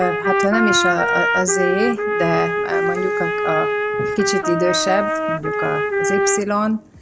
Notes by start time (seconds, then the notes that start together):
0.00 G#4
0.24 G4
0.51 F4
0.96 A#4
1.47 G4
1.97 G#4
2.70 G4
2.95 G#4
4.18 G4
4.43 D#4
5.43 G#4
5.91 G4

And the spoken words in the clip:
hát ha nem is a, a, a Z, de mondjuk a, a kicsit idősebb, mondjuk az Y,